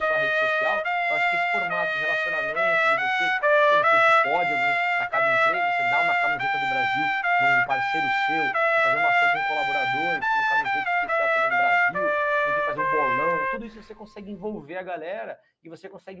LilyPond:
\new Staff \with { instrumentName = "trumpet" } { \time 4/4 \tempo 4 = 141 dis''2 f''2 | dis''2 e''4 fis''4 | d''4 e''4 f''2 | e''4 f''2 g''4~ |
g''4 f''4 g''2 | e''4 f''4 g''2 | a''4 g''8 f''8 e''4 f''4 | d''2 c''2 | }